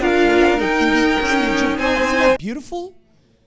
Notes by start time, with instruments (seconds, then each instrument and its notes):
0.00 cello D4, viola F4, violin A#4 F5
0.57 viola D#4, cello D#4, violin G5
1.20 cello C#4
1.77 cello C4, violin C5 G#5